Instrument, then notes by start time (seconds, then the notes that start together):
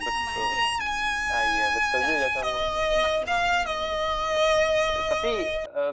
violin
0.00 A#5
0.80 G#5
2.42 D#5
3.27 F5
3.65 D#5